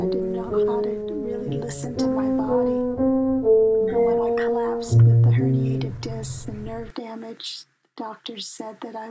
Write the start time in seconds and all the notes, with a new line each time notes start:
0.00 F#3
0.49 G#3
1.46 C#3
1.97 C4
2.48 B3
2.96 C4
3.43 A3
3.92 A#3
4.90 A#2
5.36 C3